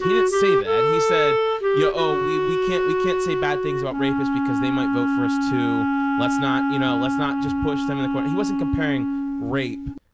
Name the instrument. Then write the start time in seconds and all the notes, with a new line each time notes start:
clarinet
0.00 F#4
0.30 G4
0.65 A4
1.60 G4
1.94 F#4
3.88 C#4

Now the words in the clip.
He didn't say that. He said, you know, oh we we can't we can't say bad things about rapists because they might vote for us too. Let's not you know let's not just push them in the corner. He wasn't comparing rape